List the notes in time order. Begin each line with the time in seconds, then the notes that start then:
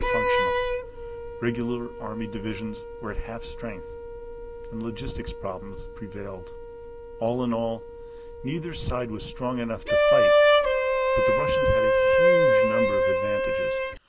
0.01 B4
0.81 A#4
9.87 D5
10.64 C5